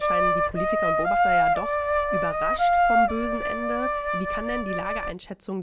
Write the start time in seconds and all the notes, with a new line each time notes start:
0.00 D5
0.53 D#5
1.04 F5
1.55 D5
2.31 D#5
2.58 F5
3.07 D5